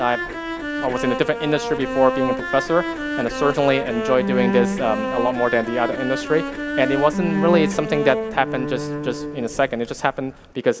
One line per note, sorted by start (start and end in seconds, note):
0.00 0.30 F4
0.32 0.60 E4
0.60 0.90 D4
0.92 1.22 C4
1.22 1.81 A#3
1.81 2.39 C4
2.39 2.68 F4
2.68 2.96 E4
2.96 3.26 D4
3.29 3.56 C4
3.56 3.86 A#3
3.87 4.17 A3
4.17 4.77 G3
4.80 5.35 C4
5.35 5.64 F4
5.64 5.94 E4
5.95 6.24 D4
6.24 6.53 C#4
6.55 7.12 D4
7.12 7.71 G3
7.73 8.32 A3
8.34 9.53 D3